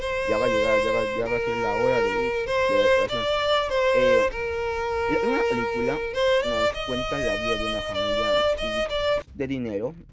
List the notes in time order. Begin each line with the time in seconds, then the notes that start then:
0.00 C5
1.25 A#4
2.46 C5
3.09 D5
3.69 C5
4.31 A#4
6.13 C5
6.42 D5
6.74 D#5
7.94 D5
8.57 D#5
8.89 D5